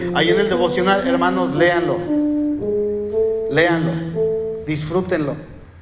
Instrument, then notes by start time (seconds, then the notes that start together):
tuba
0.00 F3
0.25 A3
0.51 B3
1.02 C4
1.56 F4
2.06 D4
2.60 G#3
3.11 A3
3.62 E3
4.14 A3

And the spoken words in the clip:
Ahí en el devocional, hermanos, léanlo. Léanlo. Disfrútenlo.